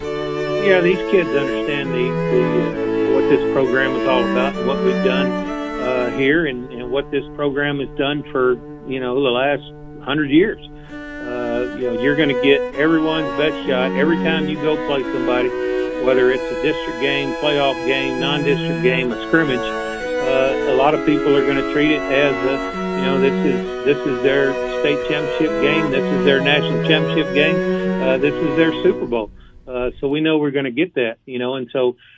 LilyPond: <<
  \new Staff \with { instrumentName = "violin" } { \time 4/4 \tempo 4 = 66 d''4 cis''4 b'4 a'4 | cis''4 d''4 e''4 fis''4~ | fis''1~ | fis''1~ |
fis''2 gis''2~ | gis''4 fis''2 e''4~ | e''2 dis''2 | e''8 dis''4 cis''4. b'4 | }
  \new Staff \with { instrumentName = "violin" } { \time 4/4 a'2 gis'4 e'4 | a'1~ | a'1~ | a'4 b'4 cis''4 ais'4 |
b'1~ | b'4 cis''4 b'8 a'8 gis'4 | fis'4 ais'4 b'2~ | b'2~ b'8 ais'8 fis'4 | }
  \new Staff \with { instrumentName = "viola" } { \time 4/4 fis'4 e'4. d'8 cis'4 | e'4 a8 d'4 cis'8 d'4~ | d'1~ | d'2 cis'2 |
dis'8 e'8 fis'8 dis'8 e'2~ | e'2 dis'4 e'4 | cis'4 fis'2. | e'8 fis'8 gis'4 fis'8. e'16 dis'4 | }
  \new Staff \with { instrumentName = "cello" } { \time 4/4 d4 a4 e4 a,4 | a8 g8 fis4 a4 d4~ | d1 | d'4 b4 ais4 fis4 |
b8 cis'8 dis'8 b8 e'2 | e4 a4 b4 cis'4 | ais4 fis4 b4. ais8 | gis8 fis8 e4 fis4 b,4 | }
>>